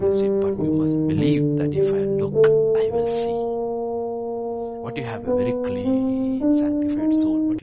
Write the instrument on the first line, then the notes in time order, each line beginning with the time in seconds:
tuba
0.00 G3
0.58 D#3
1.17 D3
1.73 G3
2.34 A3
2.90 A#3
5.26 B3
5.84 C4
6.40 D4
6.97 D#4